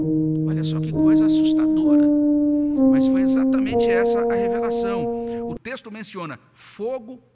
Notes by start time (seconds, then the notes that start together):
0.00 D#3
0.94 D#4
1.83 D4
2.75 C4
3.70 A#3